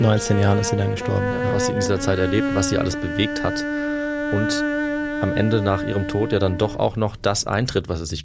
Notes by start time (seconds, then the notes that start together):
0.00 A#3
0.99 B3
1.96 C#4
2.90 D4